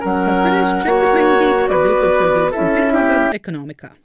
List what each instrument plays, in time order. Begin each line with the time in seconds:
0.00 bassoon F#3, clarinet C#4, oboe A#4, flute F#5
0.85 bassoon A#3, clarinet F#4, oboe C#5
1.67 bassoon B3, oboe B4, flute D5
2.51 bassoon C#4, clarinet E4, oboe A4, flute E5
2.93 oboe G4